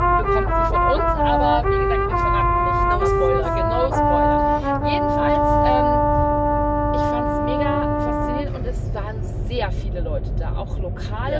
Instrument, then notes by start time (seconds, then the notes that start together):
trombone
0.00 F4
0.24 G4
0.48 E4
0.73 F4
0.97 E4
1.16 D4
1.63 G4
2.10 F4
2.99 G4
3.44 E4
3.94 D4
4.61 C#4
4.80 D4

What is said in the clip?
Bekommt sie von uns, aber wie gesagt, wir verraten nicht. No Spoiler, genau. No Spoiler. Jedenfalls, ähm, ich fand es mega faszinierend und es waren sehr viele Leute da, auch lokale Ja.